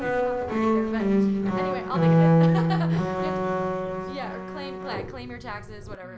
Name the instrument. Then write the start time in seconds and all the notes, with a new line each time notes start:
double bass
0.00 B3
0.50 A3
0.98 G3
1.48 F#3
1.96 E3
2.96 F#3